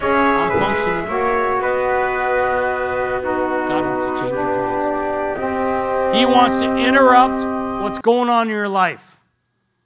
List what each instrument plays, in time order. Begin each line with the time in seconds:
0.00 double bass C#4, saxophone G#4, trumpet C#5, flute E5
0.49 trumpet B4
0.57 double bass G#3
1.08 double bass A#3, saxophone F#4, trumpet C#5
1.59 double bass B3, trumpet B4, flute D#5
3.21 saxophone D#4, trumpet F#4, flute B4
4.28 saxophone D4, trumpet G4
4.82 flute D5
5.34 saxophone C4, double bass C4, flute D#5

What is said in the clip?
I'm functioning. God wants to change your plans today. He wants to interrupt what's going on in your life.